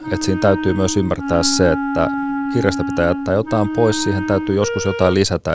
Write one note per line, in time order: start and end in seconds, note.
0.00 1.15 D#4
1.15 3.42 C#4
3.42 4.57 D#4
4.57 5.15 A#4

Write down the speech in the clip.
että siinä täytyy myös ymmärtää se, että kirjasta pitää jättää jotain pois, siihen täytyy joskus jotain lisätä,